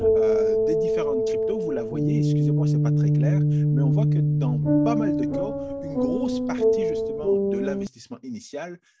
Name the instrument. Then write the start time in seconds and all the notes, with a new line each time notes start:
tuba
0.00 A3
1.91 D3
4.65 D4
5.30 C#4
5.94 B3
6.58 A3
7.23 G3